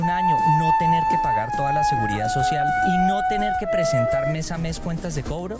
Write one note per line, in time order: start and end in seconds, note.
0.00 1.46 A5
1.46 2.17 G#5
2.17 3.63 F#5
3.63 4.36 E5